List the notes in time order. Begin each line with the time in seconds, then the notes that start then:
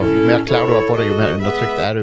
0.00 A2 C#4 E4 A4
0.46 A3 E4 A4 C#5
0.93 G#3 F#4 D#5
1.16 F#3
1.39 G#3 B3 B4 E5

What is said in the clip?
jo mer klær du har på deg, jo mer undertrykt er